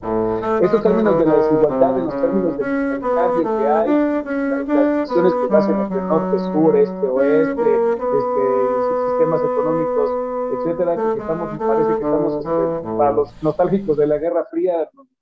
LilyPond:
\new Staff \with { instrumentName = "bassoon" } { \time 4/4 \tempo 4 = 145 a,4 a8 gis8 fis8 e8 dis4 | c4 cis4~ cis16 cis'4 b8.~ | b16 a4 d'4 cis'4 d'8.~ | d'16 b4 g4 fis4.~ fis16~ |
fis4~ fis16 cis'4 ais4 b8.~ | b1~ | b2~ b8 a8 gis4 | a4 d4 e4 a,4 | }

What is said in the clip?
estos términos de la desigualdad, en los términos del intercambio que hay y, la, y las decisiones que se hacen entre norte, sur, este, oeste, este, sistemas económicos, etcétera, que, que, estamos, parece que estamos, este, para los nostálgicos de la Guerra Fría,